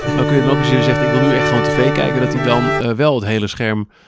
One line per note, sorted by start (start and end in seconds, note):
0.00 2.81 D3
0.00 2.34 F#4
0.00 2.81 A4
0.00 2.35 D5
2.37 2.81 G4
2.37 2.81 E5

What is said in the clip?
maar kun je dan ook als je zegt, ik wil nu echt gewoon tv kijken, dat hij dan uh, wel het hele scherm